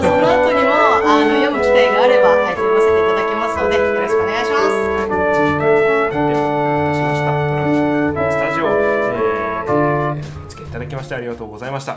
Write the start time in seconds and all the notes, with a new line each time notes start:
0.00 B3 D4 B4 G5
0.28 F#5
0.50 C#4 E4 E5
0.75 A4
1.00 D4 F#5
1.28 C#4
1.51 G#3 B3 B4 E5
2.06 D5
2.54 A3 E4 A4 C#5
3.55 G#3 B4
4.07 A3 A4 C#5
4.58 G3
5.08 F#3 D4 D5
5.35 D3
5.59 A3 E5
5.86 C#4
6.10 D3 D4 F#5
7.62 D4
8.14 C#4 E4 E5
8.62 G#3 B4 D5
9.15 A3 A4 C#5
9.66 D3 F4 D5